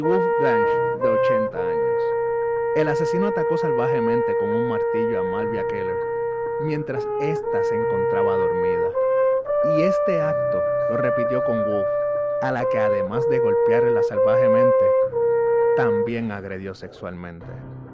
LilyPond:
\new Staff \with { instrumentName = "horn" } { \time 4/4 \tempo 4 = 119 ais'2 c''4 ais'4~ | ais'1~ | ais'1~ | ais'4.~ ais'16 gis'4 ais'4~ ais'16~ |
ais'4.~ ais'16 c''4 d''4~ d''16~ | d''1~ | d''4 c''4 ais'2 | c''2 ais'2 | }